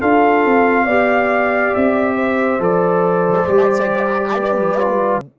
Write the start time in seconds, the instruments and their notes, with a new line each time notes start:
0.00 tuba D4, trombone F4, horn A4, trumpet F5
0.45 tuba C4
0.84 tuba B3, trombone G4, horn D5
1.74 tuba C4, trumpet E5
2.15 horn C5
2.59 tuba F3, trombone A4, trumpet D5
3.47 tuba G3, trombone G4
4.35 horn B4
4.78 trombone F4